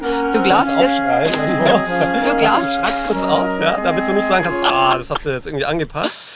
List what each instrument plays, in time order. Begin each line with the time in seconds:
0.00 bassoon A#3, clarinet C#4, oboe A#4, flute F#5
0.31 bassoon C4
0.64 bassoon C#4, oboe G#4, flute F5
1.24 bassoon G#3, clarinet C4, flute D#5
1.57 bassoon F#3
1.85 bassoon F3, clarinet C#4, flute F5
2.20 bassoon D#3
2.51 bassoon C#3
3.11 bassoon F#3, oboe A#4, flute D#5
3.75 bassoon G#3, clarinet C4, oboe G#4
4.38 bassoon C#3, clarinet F4, flute C#5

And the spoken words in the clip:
Du soll glaubst jetzt, aufschreiben irgendwo? du Warte, ich glaubst, schreib's kurz auf, ja, damit du nicht sagen kannst, ah, das hast du jetzt irgendwie angepasst.